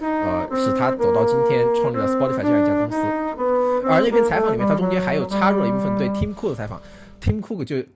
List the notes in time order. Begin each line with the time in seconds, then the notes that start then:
0.00 D#4
0.49 C4
0.98 A#3
1.92 C4
2.41 D4
2.89 D#4
3.36 B3
3.82 C4
4.11 A#3
4.31 A3
4.58 G3
4.80 F#3
5.29 G3